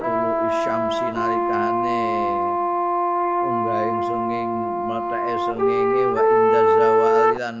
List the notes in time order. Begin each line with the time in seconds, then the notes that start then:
0.00 E4
1.14 F4
5.58 G4
6.16 A4